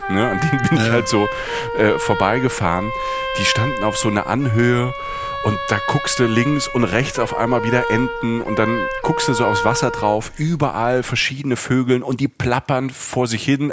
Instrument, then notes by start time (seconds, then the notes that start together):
oboe
0.00 G4
0.87 C5
1.46 A#4
2.61 C5
4.40 C#5
7.15 B4
7.28 A#4
8.45 C5
9.02 A#4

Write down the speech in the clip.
Ne? An denen bin ja. ich halt so äh, vorbeigefahren. Die standen auf so einer Anhöhe und da guckst du links und rechts auf einmal wieder Enten und dann guckst du so aufs Wasser drauf, überall verschiedene Vögeln und die plappern vor sich hin.